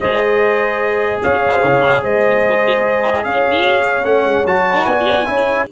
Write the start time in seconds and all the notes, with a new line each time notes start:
0.00 G#3 G#4 C5 D#5
1.22 C#4 C#5 F5
1.52 C5
1.61 C#3 C#5
2.02 G#3 C5 D#5
3.24 C#4 C#5 F5
4.03 A3 C#4 F#5
4.24 G#3
4.45 F#3 F#4 A5
4.84 B3 D5 G#5
5.25 C#4 E4 C#5